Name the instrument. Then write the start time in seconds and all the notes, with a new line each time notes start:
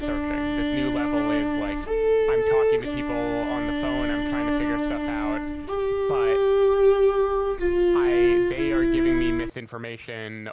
viola
0.00 D4
1.87 A4
2.83 D4
5.68 G4
7.58 F4
8.57 E4